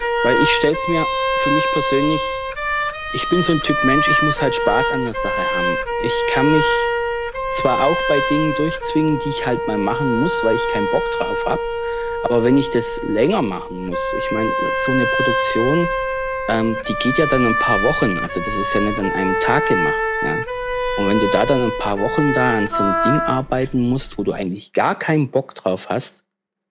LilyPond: \new Staff \with { instrumentName = "oboe" } { \time 4/4 \tempo 4 = 82 ais'4 c''2~ c''8 d''8 | dis''4 d''4 ais'4 c''4 | ais'2 c''2 | ais'1~ |
ais'2. c''4~ | c''2. d''4~ | d''4 cis''4 a'2 | b'2 a'4 e'4 | }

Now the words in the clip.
Weil ich stelle es mir für mich persönlich, ich bin so ein Typ Mensch, ich muss halt Spaß an der Sache haben. Ich kann mich zwar auch bei Dingen durchzwingen, die ich halt mal machen muss, weil ich keinen Bock drauf habe, aber wenn ich das länger machen muss, ich meine, so eine Produktion, ähm, die geht ja dann ein paar Wochen, also das ist ja nicht an einem Tag gemacht, ja. Und wenn du da dann ein paar Wochen da an so einem Ding arbeiten musst, wo du eigentlich gar keinen Bock drauf hast,